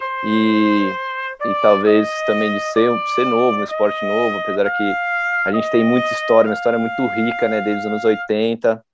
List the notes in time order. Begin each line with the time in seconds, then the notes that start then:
0.00 C5
1.39 D5
1.86 D#5
2.74 D5
3.68 D#5
4.63 F5
5.53 D#5
6.45 F5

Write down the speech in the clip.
e, e talvez também de ser ser novo, um esporte novo, apesar que a gente tem muita história, uma história muito rica, né, desde os anos 80.